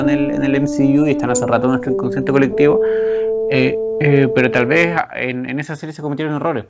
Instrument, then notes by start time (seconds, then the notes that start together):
tuba
0.00 D4
1.26 B3
1.85 G3
2.50 A3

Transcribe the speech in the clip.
en el, en el MCU y están hace rato en nuestro inconsciente colectivo. Eh, eh, pero tal vez en, en, esa serie se cometieron errores.